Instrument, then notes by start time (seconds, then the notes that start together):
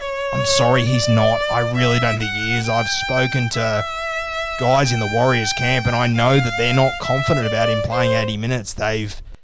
violin
0.00 C#5
0.86 D5
1.74 E5
2.20 F#5
2.63 G5
3.53 E5
4.82 G5
6.14 F5
7.02 E5
7.42 D5
7.91 C5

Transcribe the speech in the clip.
I'm sorry, he's not. I really don't think he is. I've spoken to guys in the Warriors camp, and I know that they're not confident about him playing 80 minutes. They've